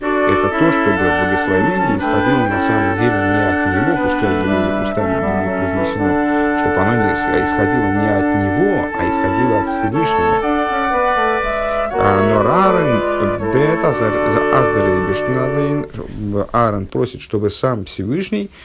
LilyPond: <<
  \new Staff \with { instrumentName = "flute" } { \time 4/4 \tempo 4 = 121 d''4 e''4 fis''4 a''4 | g''2 fis''2~ | fis''4 e''2. | fis''1~ |
fis''2 a''4. g''8 | a''4 fis''2 e''4 | fis''8 e''8 d''2 cis''4 | d''1 | }
  \new Staff \with { instrumentName = "oboe" } { \time 4/4 a'1 | b'4 a'2. | b'2 a'2~ | a'1~ |
a'1 | cis''4 d''2. | cis''4 b'2 a'4~ | a'1 | }
  \new Staff \with { instrumentName = "clarinet" } { \time 4/4 fis'4 e'4 d'4. cis'8 | d'4 e'4 d'2~ | d'2 cis'8 b8 cis'4 | d'1~ |
d'2 e'2 | a'2 b'2 | fis'2 f'4 e'4 | fis'1 | }
  \new Staff \with { instrumentName = "bassoon" } { \time 4/4 d'4 cis'4 d'4 fis4 | a8 b8 cis'4 d'4. cis'8 | b8 a8 g4 a8 g8 fis8 e8 | d1 |
d'2 cis'2 | a4 d'8 cis'8 b8 a8 gis4 | ais4 b8 a8 gis4 a4 | d1 | }
>>